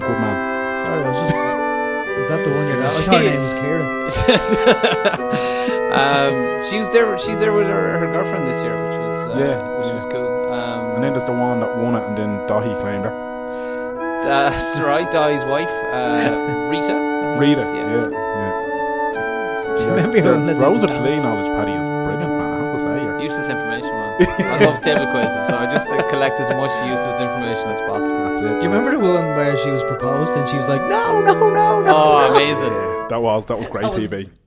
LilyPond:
<<
  \new Staff \with { instrumentName = "trumpet" } { \time 4/4 \tempo 4 = 58 c''4 d''2 e''4 | fis''4 dis''2 e''4~ | e''4 fis''2.~ | fis''4. gis''2 fis''8~ |
fis''4. a''4 g''8 fis''4~ | fis''2~ fis''8 g''8 a''4 | g''4 a''4 g''4 fis''4 | e''4 d''2 cis''4 | }
  \new Staff \with { instrumentName = "horn" } { \time 4/4 g'4. a'8 b'4 c''4~ | c''4 b'2.~ | b'1~ | b'2~ b'8 a'4.~ |
a'1~ | a'1 | d''4 cis''4 d''8 a'4 b'8 | cis''4 b'8 cis''8 b'4 a'4 | }
  \new Staff \with { instrumentName = "trombone" } { \time 4/4 e'4 d'4 g'2 | a'4 fis'8 a'8 gis'8 fis'8 gis'4~ | gis'4 dis'2.~ | dis'4. e'2 d'8~ |
d'4. e'8 d'8 e'8 cis'8 d'8~ | d'2. e'4 | d'8 e'8 fis'4. e'8 fis'8 gis'8 | a'8 g'8 fis'4 gis'4 e'4 | }
  \new Staff \with { instrumentName = "tuba" } { \time 4/4 c'4 b4 g4 c'4 | a4 b2 e4~ | e4 b2.~ | b4. e'4 cis'4 d'8~ |
d'4. cis'4. a8 d'8~ | d'4 d8 d'16 d16 d'4 cis'4 | b4 a4 b8 cis'8 d'4 | a4 b4 e4 a4 | }
>>